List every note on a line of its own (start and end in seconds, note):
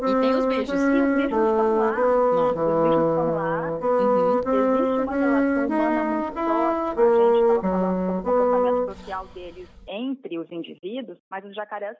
0.00 0.63 C4
0.67 1.29 C#4
1.29 1.93 A3
1.94 2.54 B3
2.54 3.80 E3
3.80 4.43 B3
4.44 5.07 C4
5.08 5.68 C#4
5.68 6.31 D#4
6.35 6.96 E4
6.96 7.59 A#3
7.62 8.23 F#3
8.23 8.86 B3